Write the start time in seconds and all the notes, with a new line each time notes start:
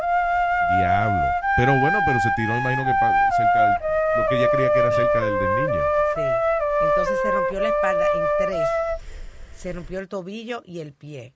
0.00 F5
1.42 G5
2.36 G#5
2.84 G5
3.30 F5
3.80 D#5
4.27 D5
5.20 C5
5.67 D5
6.15 E5
6.59 D5
7.05 C5
7.57 D5
8.51 E5